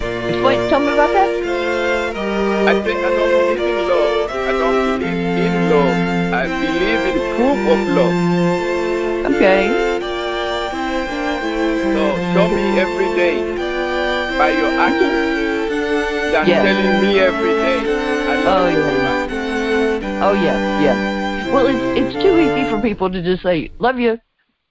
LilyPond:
<<
  \new Staff \with { instrumentName = "violin" } { \time 4/4 \tempo 4 = 84 d''2 f''4 dis''4 | c''4 d''4 e''4 f''4~ | f''4 g''4 a''2~ | a''4 f''4 g''2~ |
g''4 a''2 g''4~ | g''2 fis''4 g''4 | e''4 fis''4 g''4 fis''4 | g''2. f''4 | }
  \new Staff \with { instrumentName = "violin" } { \time 4/4 f'4 ais'4 c''4 ais'4 | c''4 ais'8 a'8 g'4 a'4~ | a'4 c''4. ais'8 c''4~ | c''4 a'4 d''4 c''4~ |
c''2. d''4 | c''8 ais'4 a'4. b'4 | a'2 g'4 a'4 | b'2 c''4 a'4 | }
  \new Staff \with { instrumentName = "viola" } { \time 4/4 ais4 f'2 g'4 | f'2 c'2~ | c'4 e'4 f'2~ | f'2. e'8 d'8 |
e'4 f'2. | e'2 d'2 | cis'4 d'2 c'4 | d'2 e'4 d'4 | }
  \new Staff \with { instrumentName = "cello" } { \time 4/4 ais,4 ais4 a4 g4 | a4 ais4 c'4 f4~ | f4 c'8 ais8 a8 g8 f4 | a4 d'8 c'8 ais4 c'8 ais8 |
a8 g8 f8 g8 a4 b4 | c'4 cis'4 d'4 g4 | a4 c'4 b4 a4 | g2 c4 d4 | }
>>